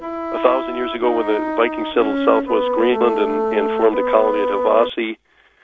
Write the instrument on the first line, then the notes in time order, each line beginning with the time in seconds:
bassoon
0.00 E4
1.00 D#4
1.95 C#4
2.45 B3
2.90 A3
3.90 B3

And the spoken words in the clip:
A thousand years ago, when the Vikings settled southwest Greenland and, and formed a colony at Havasi,